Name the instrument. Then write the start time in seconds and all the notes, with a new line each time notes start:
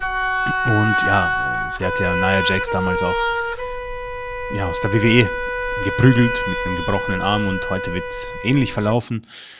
oboe
0.00 F#4
1.80 B4
2.66 A#4
3.57 B4